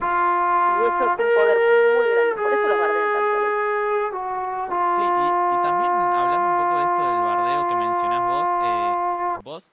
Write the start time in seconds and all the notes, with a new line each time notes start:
0.00 F4
1.18 A#4
2.36 G#4
4.12 F#4
4.70 F4